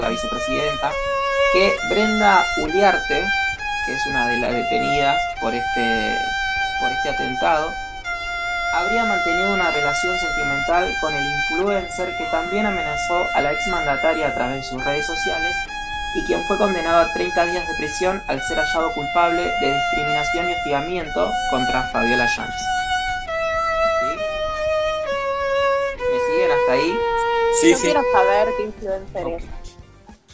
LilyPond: \new Staff \with { instrumentName = "violin" } { \time 4/4 \tempo 4 = 67 dis''4 cis''4 f''4 g''4 | gis''4 f''4 g''2~ | g''4 f''2. | g''4 f''2.~ |
f''8 g''4 gis''2~ gis''8~ | gis''8 fis''8 f''2~ f''8 fis''8~ | fis''8 gis''8 fis''4 e''4 dis''4 | cis''4 b'4 ais'4 b'4 | }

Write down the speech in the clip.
la vicepresidenta que Brenda Uliarte, que es una de las detenidas por este, por este atentado, habría mantenido una relación sentimental con el influencer que también amenazó a la exmandataria a través de sus redes sociales y quien fue condenado a 30 días de prisión al ser hallado culpable de discriminación y hostigamiento contra Fabiola Llanes. ¿Sí? ¿Me siguen hasta ahí? Sí, Yo quiero saber qué influencer es.